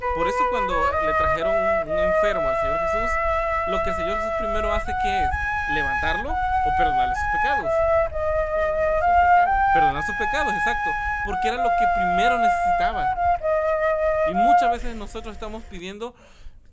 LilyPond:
\new Staff \with { instrumentName = "flute" } { \time 4/4 \tempo 4 = 130 b'4. cis''8 dis''4 e''4 | dis''4 e''2.~ | e''2~ e''8 fis''4 gis''8~ | gis''4. fis''2 gis''8~ |
gis''8 e''4 dis''2 f''8~ | f''8 g''4 gis''2~ gis''8~ | gis''8 fis''8 f''2. | fis''8 f''8 dis''2 f''4 | }